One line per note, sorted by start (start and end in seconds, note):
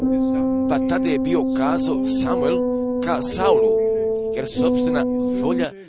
0.00 2.25 C4
2.25 3.38 B3
3.38 4.51 A3
4.56 5.64 B3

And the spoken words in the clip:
Pa tada je bio kazao Samuel ka Saulu, jer sobstvena volja